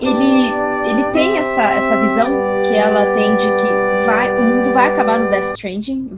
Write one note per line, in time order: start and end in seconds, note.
0.00 1.11 B3
0.00 1.13 D4
0.00 5.55 G4
0.00 1.14 D5
1.12 2.22 C4
1.12 2.24 C4
1.12 2.24 E5
2.22 5.55 G3
2.22 5.55 B3
2.22 5.55 D5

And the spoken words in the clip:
ele, ele tem essa, essa visão que ela tem de que vai, o mundo vai acabar no Death Stranding,